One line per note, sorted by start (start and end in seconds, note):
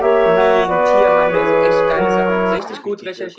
0.00 0.66 A#3
0.00 0.32 G4
0.00 0.67 C#5
0.00 0.66 E5
0.35 1.31 F#4
0.67 1.31 B3
0.67 1.95 B4
0.67 1.28 D5
1.28 1.95 E3
1.28 1.95 G#4
1.28 2.57 C#5
1.95 2.59 F#3
1.95 2.27 F#4
1.95 2.59 A#4
2.27 2.59 E4